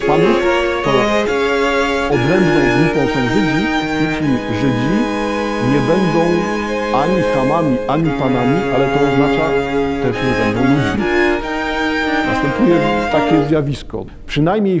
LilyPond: <<
  \new Staff \with { instrumentName = "violin" } { \time 4/4 \tempo 4 = 142 cis''2 dis''4 f''4~ | f''4 gis''2 g''4~ | g''2 gis''2~ | gis''1~ |
gis''2. f''4~ | f''1 | gis''4 f''8 fis''8 gis''4 g''4~ | g''2 f''2 | }
  \new Staff \with { instrumentName = "violin" } { \time 4/4 gis'4 ais'8 cis''4 c''8 cis''4~ | cis''4 ais'2.~ | ais'2 b'2~ | b'2.~ b'8. c''16~ |
c''2. gis'4~ | gis'1~ | gis'2 ais'2~ | ais'4 c''2 ais'8 gis'8 | }
  \new Staff \with { instrumentName = "viola" } { \time 4/4 f'2 gis'2~ | gis'4 f'2 dis'4~ | dis'1~ | dis'1~ |
dis'2. cis'4~ | cis'1 | dis'4 cis'8 dis'8 f'4 dis'4~ | dis'2. d'4 | }
  \new Staff \with { instrumentName = "cello" } { \time 4/4 cis'8 c'8 ais4 gis4 cis'4~ | cis'4 d'2 dis'4~ | dis'4 dis4 gis2~ | gis1~ |
gis2. cis4~ | cis1 | c'4 cis'4 d'4 dis'4~ | dis'8 d'8 c'8 ais8 gis4 ais4 | }
>>